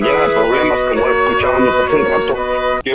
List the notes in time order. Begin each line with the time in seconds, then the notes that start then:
0.00 E3 G#4 B4 E5
0.47 B3 F#4 D#5
0.94 A#3 C#5
1.39 B3 B4 D#5
1.86 A#3 C#5
2.34 B3 B4 D#5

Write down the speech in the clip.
llena de problemas como escuchábamos hace un rato, que